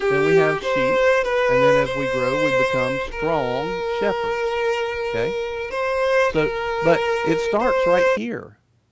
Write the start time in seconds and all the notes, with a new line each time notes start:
0.00 G4
0.62 C5
1.24 B4
1.84 C5
3.11 A#4
5.70 C5
6.33 A#4
7.60 C5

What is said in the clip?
Then we have sheep, and then as we grow, we become strong shepherds. Okay, so but it starts right here.